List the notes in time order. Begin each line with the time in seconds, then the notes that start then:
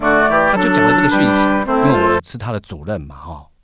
0.00 D3 A3 F#4 D5
0.29 E3 G4
0.54 F#3 D4 A4
1.09 G3 G4 B4
1.65 A3 C4 E4 C5
1.90 F4 A4